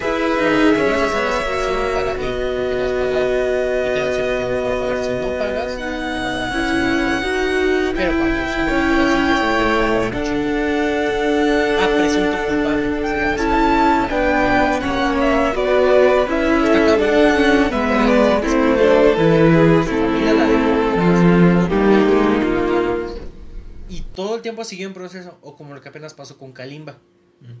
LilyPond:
<<
  \new Staff \with { instrumentName = "violin" } { \time 4/4 \tempo 4 = 83 e''2. dis''4~ | dis''1 | fis''2. g''4~ | g''2 fis''2~ |
fis''2 g''8 a''4 g''8~ | g''8 fis''8 e''8 d''4 e''4 fis''8~ | fis''8 e''8 d''8 c''4 b'4 a'8~ | a'2 g'4 f'4 | }
  \new Staff \with { instrumentName = "violin" } { \time 4/4 b'4 cis''2 b'4~ | b'1~ | b'1 | cis''2 a'2~ |
a'2.~ a'8 b'8~ | b'8 cis''4 b'4. a'4~ | a'8 b'4 e'8 a'4 gis'8 e'8~ | e'4 f'4 dis'2 | }
  \new Staff \with { instrumentName = "viola" } { \time 4/4 gis'2 fis'2~ | fis'1 | dis'4 e'4 fis'4 e'4~ | e'2 d'2~ |
d'2~ d'8 e'4 d'8~ | d'8 cis'4 fis'4 e'4 d'8 | cis'8 b4 c'8 d'8 e'4 c'8~ | c'2 ais2 | }
  \new Staff \with { instrumentName = "cello" } { \time 4/4 e'8 dis'8 cis'8 b8 ais4 b4~ | b1~ | b4 cis'4 dis'4 e'4 | cis'4 a4 d'2~ |
d'2~ d'8 cis'4 b8~ | b8 ais4 b4 cis'4 d'8~ | d'8 gis4 a4 e4 a8~ | a4 f4 g8 gis8 ais4 | }
>>